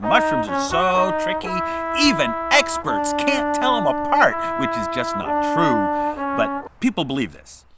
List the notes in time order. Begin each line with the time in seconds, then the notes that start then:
0.03 D#4
0.47 C#4
0.71 F#4
0.95 D#4
1.45 E4
2.85 D4
4.29 E4
5.25 D4
6.16 C#4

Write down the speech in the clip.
Mushrooms are so tricky. Even experts can't tell them apart, which is just not true. But people believe this.